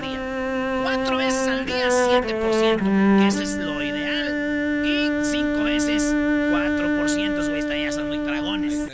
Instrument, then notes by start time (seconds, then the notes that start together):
cello
0.00 C4
1.68 B3
2.23 A3
2.79 G3
3.32 D4